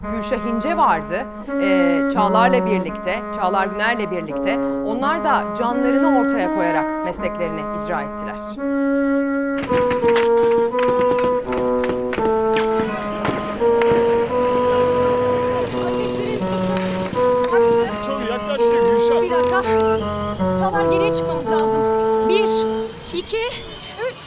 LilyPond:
\new Staff \with { instrumentName = "bassoon" } { \time 4/4 \tempo 4 = 84 gis2 cis'4 fis4 | gis2 cis4 gis4 | cis'4 dis'4 gis2 | cis'4. b8 ais4 b4 |
b,4 a4 gis4 ais4 | b2 b,4 fis4 | b8 ais8 gis4 ais4 b8 a8 | gis8 fis8 e4 a2 | }